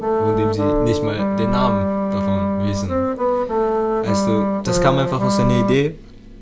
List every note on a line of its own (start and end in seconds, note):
0.00 0.56 A3
0.56 1.13 D3
1.17 2.87 G3
2.87 3.16 C4
3.16 3.45 B3
3.48 4.05 A3
4.05 4.62 G3
4.65 5.18 F3
5.18 5.75 G3